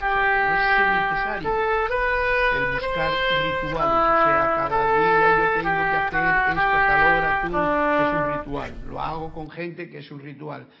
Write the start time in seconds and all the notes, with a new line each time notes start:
0.00 G4
1.44 A4
1.90 B4
2.81 C5
3.78 E4
4.70 A4
5.64 G4
6.12 F#4
6.55 G4
7.52 D4